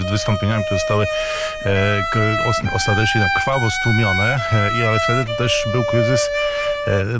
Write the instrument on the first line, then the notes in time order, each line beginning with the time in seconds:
violin
0.00 D#5
1.74 E5
2.64 G5
3.51 F#5
4.36 E5
5.27 D5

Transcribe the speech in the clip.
wystąpieniami, które zostały e, ostatecznie tak krwawo stłumione, e, i ale wtedy to też był kryzys, e,